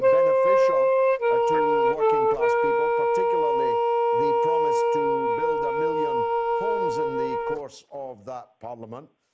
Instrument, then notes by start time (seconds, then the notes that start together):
saxophone
0.00 C5
1.19 A#4
1.96 A4
2.37 A#4